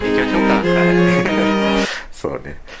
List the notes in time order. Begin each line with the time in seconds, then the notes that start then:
0.00 G#3 C4 D#4 G#4
0.30 G3 A#4
0.61 F3 F4 G#4 C5
0.96 C#5
1.24 G3 D#4 A#4 D#5
1.59 C#4